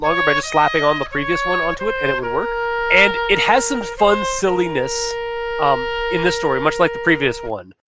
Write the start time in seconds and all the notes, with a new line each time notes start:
0.03 C#5
0.42 D#5
1.11 C#5
1.79 C5
2.22 A#4
3.97 C5
4.46 A#4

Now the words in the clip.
longer by just slapping on the previous one onto it, and it would work. And it has some fun silliness um, in this story, much like the previous one,